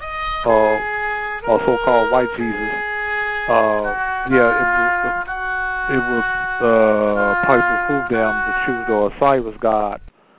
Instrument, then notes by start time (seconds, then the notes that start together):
oboe
0.00 D#5
0.47 G#4
1.42 A#4
2.39 G#4
3.83 F#4
4.29 F4
5.26 F#4
7.14 F4
8.12 F#4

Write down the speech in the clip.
uh, or so-called white Jesus. Uh, yeah, it it would uh, probably behoove them to choose the Osiris God.